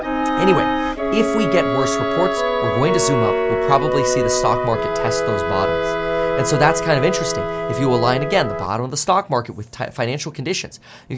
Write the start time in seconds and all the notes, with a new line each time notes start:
0.00 C4 D#4 D#5 G#5
0.95 C#4 G#4 C#5 E5
2.34 B3
2.82 A#3 F#4
3.76 B3 B4 D#5
4.69 E3 G#4 E5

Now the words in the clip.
Anyway, if we get worse reports, we're going to zoom up. We'll probably see the stock market test those bottoms. And so that's kind of interesting. If you align again the bottom of the stock market with t- financial conditions, you